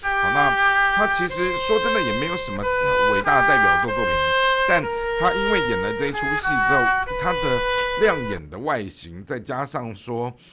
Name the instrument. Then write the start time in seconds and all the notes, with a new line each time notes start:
oboe
0.02 G4
1.29 C5
2.61 B4
3.24 G4
3.87 C5
4.82 A#4
6.12 G#4
6.42 F#4
7.06 B4